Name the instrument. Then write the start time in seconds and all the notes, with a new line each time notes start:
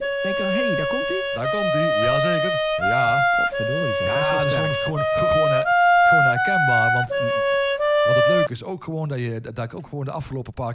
clarinet
0.00 C#5
1.41 D#5
2.80 F5
3.51 C#5
4.94 D#5
5.64 F5
6.35 F#5
7.09 C#5
7.78 D5